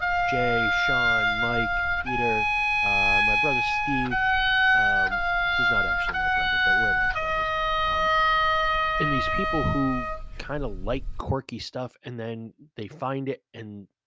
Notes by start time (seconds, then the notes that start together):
0.00 F5
2.06 G#5
4.10 F#5
5.10 F5
6.12 F#5
7.14 D#5